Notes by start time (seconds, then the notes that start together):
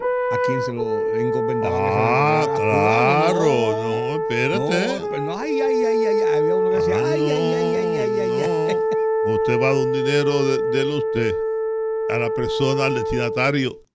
0.00 B4
0.76 A4
4.99 G#4
5.38 A4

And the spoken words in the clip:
a quien se lo encomendaban. Ah, que se lo claro, fulano. no, espérate. No, pero no, ay, ay, ay, ay, ay. Había uno que decía, Ah, ay, ay, ay, no, ay, ay, ay, ay. Usted va a dar un dinero de, délo usted a la persona, al destinatario